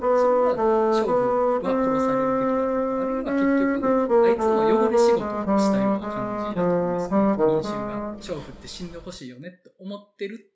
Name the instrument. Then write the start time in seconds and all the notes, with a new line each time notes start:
bassoon
0.00 B3
0.56 A3
1.05 B3
1.63 C4
3.24 C#4
3.81 C4
4.08 A#3
4.37 A3
4.90 A#3
5.18 G#3
5.45 G3
6.00 G#3
6.54 F3
7.09 G3
7.36 D#3
7.62 G#3